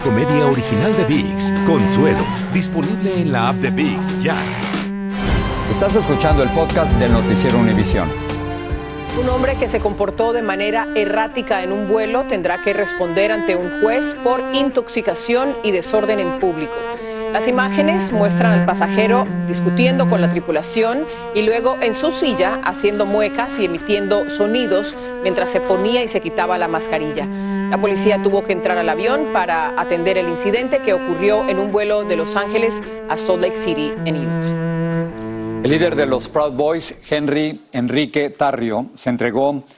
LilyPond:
\new Staff \with { instrumentName = "cello" } { \time 4/4 \tempo 4 = 53 b8 a8 g4 fis2 | g2 fis4 d4~ | d4 d'4 c'4 f'8 e'8 | d'8 c'8 ais4 c'8 ais8 a8 g8 |
f8 g8 f4 ais4 c'4 | cis'4 d'4 b4 a4 | g4 a4 b4 c'4 | gis4 a4 e4 a,4 | }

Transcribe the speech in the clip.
comedia original de Vix, Consuelo, disponible en la app de Vix ya. Estás escuchando el podcast del noticiero Univisión. Un hombre que se comportó de manera errática en un vuelo tendrá que responder ante un juez por intoxicación y desorden en público. Las imágenes muestran al pasajero discutiendo con la tripulación y luego en su silla haciendo muecas y emitiendo sonidos mientras se ponía y se quitaba la mascarilla. La policía tuvo que entrar al avión para atender el incidente que ocurrió en un vuelo de Los Ángeles a Salt Lake City, en Utah. El líder de los Proud Boys, Henry Enrique Tarrio, se entregó